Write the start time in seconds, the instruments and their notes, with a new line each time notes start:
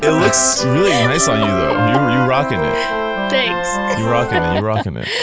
0.00 bassoon C4, trombone C4, oboe G4, clarinet E5
0.56 bassoon B3, trombone G4, oboe B4, clarinet D5
0.85 oboe D5
1.13 bassoon C#4, clarinet E5
1.44 oboe C5
1.69 bassoon D4, trombone F4, clarinet F5
2.00 oboe B4
2.29 bassoon C4, trombone E4, oboe C5, clarinet G5
2.55 bassoon A#3
2.88 bassoon A3
3.14 bassoon G3
3.43 bassoon F3, trombone F4, clarinet A5
3.72 bassoon G3
4.00 bassoon A3, trombone C4, clarinet G5
4.26 bassoon B3, trombone D4, clarinet F#5